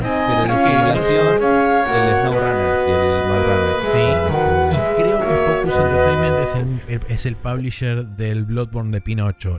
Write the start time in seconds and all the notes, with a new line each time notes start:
0.00 C4 D#4 D#5 G#5
0.47 C#4 F4 C#5 F5
0.70 F#4
0.91 G#3 G#4 C5 D#5
1.39 C#4 C#5 F5
1.85 A#3 F#4 F#5
2.31 B3 B4 D#5
3.34 A#3
3.81 G#3 G#4 E5
4.28 D#3 F#4 F#5
4.71 G#3 G#4 E5
5.19 A#3 F#4 C#5
5.65 B3 B4 D#5